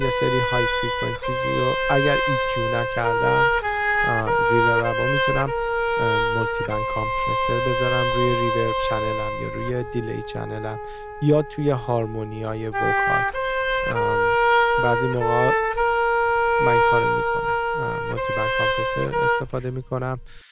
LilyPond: \new Staff \with { instrumentName = "oboe" } { \time 4/4 \tempo 4 = 99 b'2 c''2~ | c''4 ais'4 gis'4 ais'4 | c''4 ais'2 c''4~ | c''1 |
gis'1~ | gis'4 g'4 c''4 ais'4~ | ais'4 a'4 ais'2~ | ais'2 c''4. ais'8 | }